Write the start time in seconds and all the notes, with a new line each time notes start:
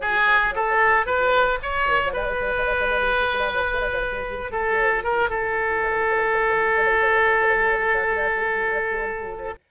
0.01 G#4
0.55 A4
1.05 B4
1.62 C#5
2.12 B4
4.51 A4
5.03 A#4
5.29 A4